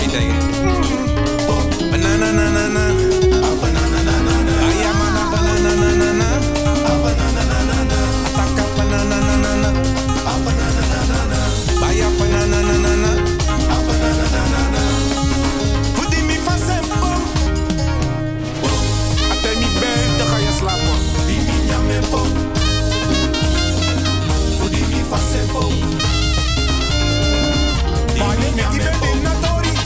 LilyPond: \new Staff \with { instrumentName = "viola" } { \time 4/4 \tempo 4 = 67 cis'4 d'4 e'4 fis'4 | e'2 f'4 d'4 | c'1~ | c'4 f'2 dis'4 |
cis'2 dis'2~ | dis'2 d'4 dis'4~ | dis'1~ | dis'2 d'4 ais4 | }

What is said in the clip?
niet tegen. Banana na na na. Ayamana banana na na na. Banana na na na. Ataka banana na na na. Banana na na na. Baya banana na na na. Banana na na na. Fudi mi fasempo. Ate mi buiten ga je slapen. Di mi nyame po. Fudi mi fasempo. Pani mi nyame po.